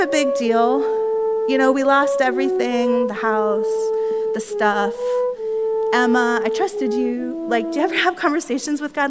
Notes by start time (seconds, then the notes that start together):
0.00 C#5
0.43 A4
1.79 C#5
2.23 F#4
2.67 B4
3.13 A4
4.47 G#4
4.72 A#4
4.94 B4
5.36 A4
6.70 G#4
7.16 E4